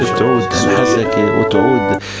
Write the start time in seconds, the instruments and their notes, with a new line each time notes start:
0.00 tuba F#3, trombone F#4, horn A#4, trumpet C#5
0.50 tuba B3, horn B4, trumpet D5
0.99 tuba C#4, trombone E4, horn A4, trumpet E5
1.52 trombone D4, tuba D4, trumpet F#5
1.73 horn B4